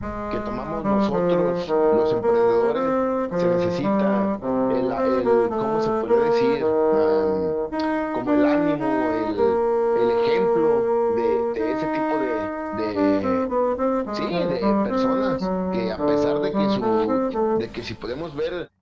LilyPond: \new Staff \with { instrumentName = "bassoon" } { \time 4/4 \tempo 4 = 109 gis4. g8 f4 dis4 | ais4 c'4 f4 g4 | c4 c'8 ais8 a4 ais4 | dis2 dis'4 d'4 |
dis'4 ais2.~ | ais4 dis'2~ dis'8 d'8 | c'8 b8 c'8 gis8 f8 g8 c'4 | fis4 d4 g8 a8 c'8 a8 | }